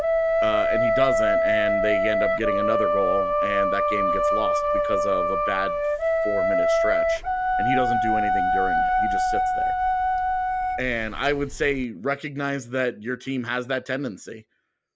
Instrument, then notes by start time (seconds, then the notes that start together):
flute
0.00 E5
2.41 D5
5.98 E5
7.23 F#5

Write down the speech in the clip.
Uh, and he doesn't, and they end up getting another goal, and that game gets lost because of a bad four minute stretch. And he doesn't do anything during it. He just sits there. And I would say recognize that your team has that tendency.